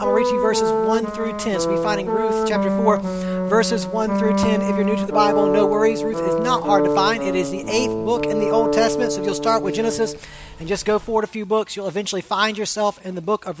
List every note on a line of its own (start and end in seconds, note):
0.00 0.50 B3
0.50 1.01 A3
1.01 1.51 G#3
1.51 2.02 E3
2.05 2.51 A3
2.51 3.01 G3
3.01 4.03 F#3
4.06 5.08 G3
5.09 6.11 D3
6.11 6.61 E3
6.62 7.13 D3
7.13 7.62 C#3
7.62 8.12 A2
8.12 10.16 D3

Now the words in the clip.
I'm going to read you verses 1 through 10. So be finding Ruth chapter 4 verses 1 through 10. If you're new to the Bible, no worries. Ruth is not hard to find. It is the eighth book in the Old Testament. So if you'll start with Genesis and just go forward a few books, you'll eventually find yourself in the book of